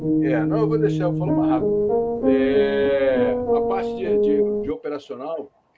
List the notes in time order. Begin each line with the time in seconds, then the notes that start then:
0.00 D#3
1.27 D#4
1.59 G#3
1.89 A#3
2.22 C4
2.53 G#3
2.82 C#4
3.14 B3
3.46 A#3
4.04 G#3